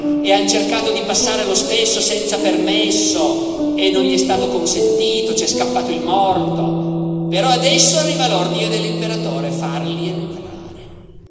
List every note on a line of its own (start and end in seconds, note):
0.00 0.79 D4
0.79 1.19 C#4
1.20 1.59 B3
1.59 2.37 C#4
2.37 3.16 D#4
3.16 3.55 E4
3.57 3.94 D4
3.94 4.33 C4
4.34 4.73 B3
4.75 5.51 A3
5.51 6.30 B3
6.31 10.25 E3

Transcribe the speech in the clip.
e hanno cercato di passare lo stesso senza permesso e non gli è stato consentito, c'è scappato il morto. Però adesso arriva l'ordine dell'imperatore, farli entrare.